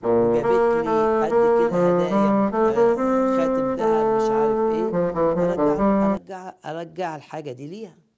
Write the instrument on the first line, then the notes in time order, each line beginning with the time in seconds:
bassoon
0.02 A#2
0.42 A#3
0.84 A3
1.29 A#3
1.70 F3
2.09 G3
2.51 A3
2.74 A#3
2.95 C4
3.78 A3
4.91 F3
5.13 E3
5.35 F3
5.56 D3
5.77 G3